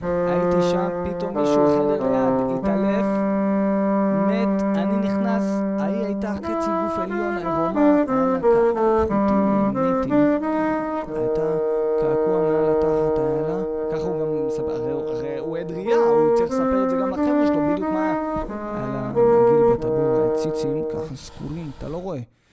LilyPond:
\new Staff \with { instrumentName = "bassoon" } { \time 4/4 \tempo 4 = 91 f2 d4 c4 | g1~ | g4.~ g16 e'4 f'8 e'8 d'16~ | d'16 c'8 ais8 a8 g4 c'8 d'8 dis'16~ |
dis'8. dis2.~ dis16~ | dis1 | ais4 c'4 d'4 dis'4 | gis4 ais4 dis2 | }